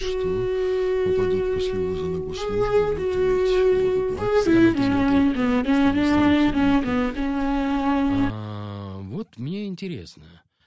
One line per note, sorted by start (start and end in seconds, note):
0.01 2.37 F#4
2.37 2.96 G#4
2.97 4.16 F#4
4.17 4.46 G#4
4.46 4.74 E4
4.74 5.34 C#4
5.35 5.64 B3
5.64 5.93 C#4
5.93 6.53 D4
6.53 6.83 C#4
6.83 7.13 B3
7.15 8.30 C#4